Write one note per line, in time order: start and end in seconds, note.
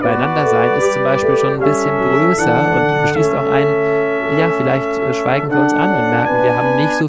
0.00 0.43 B3
0.00 0.80 F#4
0.00 1.56 B4
0.00 1.57 D5
0.43 0.79 A3
0.79 1.18 G3
0.79 1.58 G4
1.21 1.56 A3
1.56 1.95 G3
1.56 2.37 C#4
1.56 6.26 A4
1.56 2.38 E5
1.98 2.37 F#3
2.37 2.75 E3
2.37 3.14 D4
2.37 3.15 F#5
2.75 3.14 D3
3.15 5.48 A3
3.15 5.49 C#4
3.15 5.49 E5
5.48 5.87 D4
5.48 7.03 D4
5.48 6.25 F#5
5.87 6.26 C#4
6.25 7.03 B3
6.25 7.03 B4
6.25 7.02 G#5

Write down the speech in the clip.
beieinander sein, ist zum Beispiel schon ein bisschen größer und beschließt auch ein, ja, vielleicht äh, schweigen wir uns an und merken, wir haben nicht so